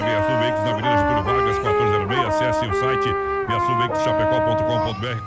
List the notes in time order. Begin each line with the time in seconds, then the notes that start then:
0.00 D#4
0.83 D4
1.26 G4
1.64 G#4
2.08 G4
2.15 F4
2.26 D#4
2.68 G4
3.48 F4
3.91 D#4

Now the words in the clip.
Via Sul Veículos na Avenida Getúlio Vargas, 1406. Acesse o site viasulveiculoschapecó.com.br,